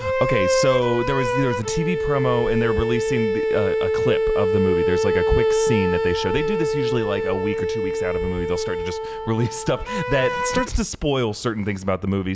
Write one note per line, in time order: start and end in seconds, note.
0.00 0.81 C5
0.81 1.63 B4
1.63 9.85 A4
9.85 10.67 B4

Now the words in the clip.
Okay, so there was there was a TV promo, and they're releasing the, uh, a clip of the movie. There's like a quick scene that they show. They do this usually like a week or two weeks out of a movie. They'll start to just release stuff that starts to spoil certain things about the movie.